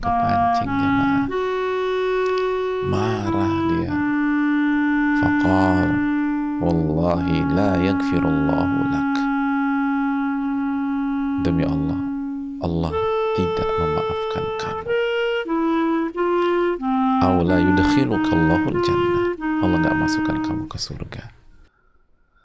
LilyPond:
\new Staff \with { instrumentName = "clarinet" } { \time 4/4 \tempo 4 = 93 ais4 cis'4 fis'2~ | fis'4 e'4 d'2~ | d'2. cis'4~ | cis'1~ |
cis'1 | a'2. ais'4 | e'4 f'4 c'4 d'4 | dis'4 f'4 dis'2 | }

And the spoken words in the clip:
kepancing jamaah marah dia fakol Wallahi la yakfirullahu lak. Demi Allah, Allah tidak memaafkan kamu. Aula yudkhilukallahu jannah. Allah nggak masukkan kamu ke surga.